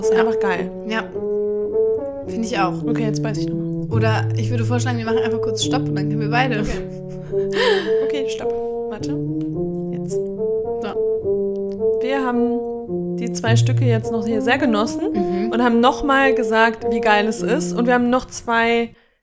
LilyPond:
\new Staff \with { instrumentName = "tuba" } { \time 4/4 \tempo 4 = 107 a4 fis4 gis4 a8 cis'8 | fis8 e8 d4 e4 a,4~ | a,4 a4 d2 | fis4 g4 a4 ais4 |
d8 dis8 f4 g8 a8 ais8 a8 | g4 a4 ais4 f4 | ais,4 ais8 c'8 d'8 dis'8 f'4 | ais4 a4 ais4 f4 | }